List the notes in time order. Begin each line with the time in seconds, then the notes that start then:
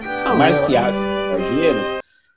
0.00 B3 D4 G4 G5
0.69 G3 G4 B4 D5
1.38 C4 C5 D#5